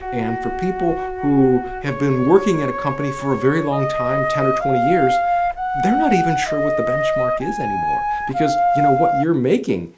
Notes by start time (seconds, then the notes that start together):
0.00 F#4
1.85 C#5
3.70 D#5
4.60 F5
5.55 F#5
6.46 D#5
7.39 G#5
8.33 F5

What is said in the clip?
And for people who have been working at a company for a very long time, 10 or 20 years, they're not even sure what the benchmark is anymore because you know what you're making